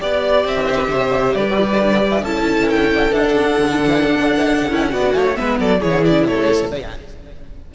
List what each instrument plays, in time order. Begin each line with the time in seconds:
0.00 cello B3, viola G4, violin D5
0.45 cello C4, violin E5
0.65 violin C5
0.76 violin B4
0.88 cello C3, violin C5
1.34 cello G3, violin B4 D5
2.22 cello C#4, viola E4, violin A4 A5
2.70 violin G5
3.12 cello D4, viola D4, violin F#5
3.58 cello D3
4.03 cello D4
4.70 cello C#4, viola E4
4.89 cello B3, viola F#4, violin D5
5.14 cello A3, violin C#5
5.35 cello G#3, viola B3, violin B4 E5
5.59 cello F#3, violin A4 D5
5.80 cello E3, viola E4, violin G#4 C#5
6.04 violin D5
6.27 cello A3, violin A4 C#5